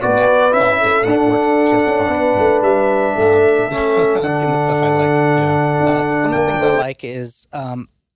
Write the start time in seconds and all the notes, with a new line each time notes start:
0.00 B3 F#4 B4 D5
0.51 C#4 E4 E5
0.78 A4
1.03 D4 F#5
1.86 C#4
2.08 B3 B4
2.38 A3
2.61 G3 E5
3.15 A3 A4
3.70 C#4
4.20 D3 D4 F#5
5.79 D4
6.31 A#3 A#4 G5
6.59 A3 C5